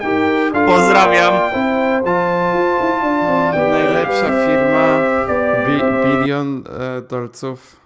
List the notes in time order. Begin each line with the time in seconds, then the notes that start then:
0.00 D#4 G4 A#4 G5
0.51 D4 F4 A4 F5
0.77 C4
1.01 A#3 D5 G5
1.51 C4 E4 C5
2.04 F3 F4 A5
2.53 F4
2.80 E4
3.01 D4 D5
3.27 C4
3.52 B3 G4 G5
4.03 G3 B4 F5
4.25 C4 C5 E5
5.27 B3 D5
5.76 C4 C5 E5